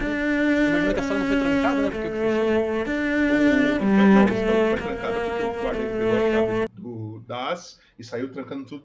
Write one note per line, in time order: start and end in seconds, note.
0.00 0.95 D4
0.96 1.91 C#4
1.92 2.86 A3
2.86 3.80 D4
3.80 4.28 G3
4.29 4.77 A3
4.79 5.72 A#3
5.72 6.67 A3